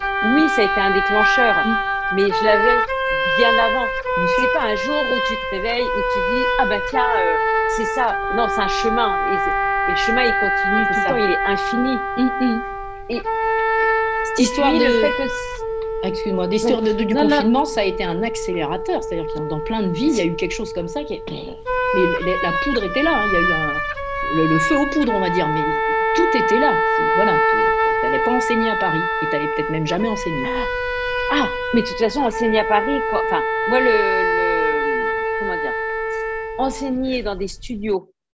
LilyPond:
\new Staff \with { instrumentName = "oboe" } { \time 4/4 \tempo 4 = 52 g'2 a'8 c''4 b'8 | c''4 b'4 a'4 g'4~ | g'2.~ g'8 a'8~ | a'8 b'4 a'2~ a'8~ |
a'2~ a'8. b'8 cis''8 d''16~ | d''8. cis''4 a'2~ a'16~ | a'2 b'2 | a'1 | }